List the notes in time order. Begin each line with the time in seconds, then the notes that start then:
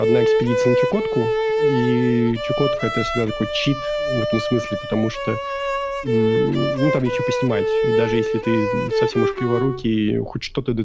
0.00 A4
0.45 B4
0.92 A4
2.35 D5
2.78 E5
3.27 D5
5.13 C#5
6.05 A4
6.54 D5
6.76 C5
7.05 B4
7.49 A4
8.42 B4
8.89 A4
9.12 G4
9.36 F#4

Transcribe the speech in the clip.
одна экспедиция на Чукотку. И Чукотка– это всегда такой чит в этом смысле, потому что ну, там еще поснимать. И даже если ты совсем уж криворукий, хоть что-то да